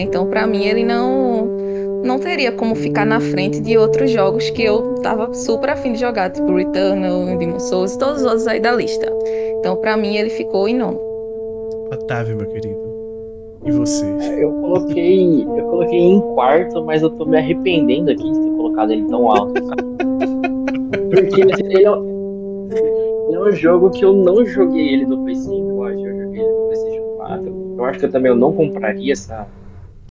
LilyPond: \new Staff \with { instrumentName = "tuba" } { \time 4/4 \tempo 4 = 66 g2. d4 | a4 b4 cis'4 d'4 | b4 a2.~ | a2. d'4~ |
d'4 ais2 c'8 d'8 | dis'4 b4 c'4 g4~ | g4 a4 b4 c'4 | g4 a4 fis4 g4 | }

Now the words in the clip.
Então, para mim ele não não teria como ficar na frente de outros jogos que eu tava super afim de jogar, tipo Returnal, Demon Souls e todos os outros aí da lista. Então, pra mim, ele ficou em nono. Otávio, meu querido. E você? Eu coloquei, eu coloquei em quarto, mas eu tô me arrependendo aqui de ter colocado ele tão alto. assim. Porque ele é, um- ele é um jogo que eu não joguei ele no Play 5, igual a Gil, eu joguei ele no PlayStation 4. Eu acho que eu também eu não compraria essa,